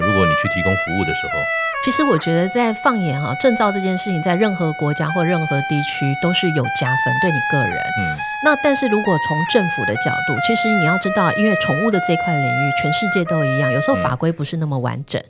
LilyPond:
\new Staff \with { instrumentName = "trumpet" } { \time 4/4 \tempo 4 = 136 d''4 e''4 fis''4 e''4 | cis''4 fis''2.~ | fis''2.~ fis''8 g''8~ | g''4. fis''4. g''8 a''8~ |
a''8 gis''4 fis''4 gis''4.~ | gis''8 ais''4 gis''4 fis''4 f''8~ | f''4 dis''2 f''4~ | f''2 dis''2 | }